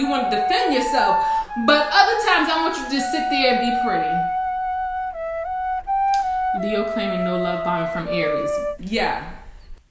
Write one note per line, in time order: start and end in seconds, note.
0.00 0.71 F#5
0.71 1.44 A5
1.48 2.94 G#5
2.94 5.13 F#5
5.13 5.44 E5
5.44 5.80 F#5
5.86 6.22 G5
6.22 6.58 F#5
6.58 8.04 E5
8.04 8.77 D5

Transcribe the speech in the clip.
you want to defend yourself. But other times, I want you to just sit there and be pretty. Leo claiming no love bombing from Aries. Yeah.